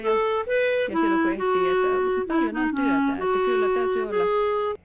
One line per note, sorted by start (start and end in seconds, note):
0.00 0.45 A4
0.46 0.90 B4
0.90 1.36 E4
1.36 2.26 F#4
2.26 2.49 E4
2.51 2.71 D#4
2.71 3.16 C#4
3.17 4.07 F#4
4.08 4.76 G#4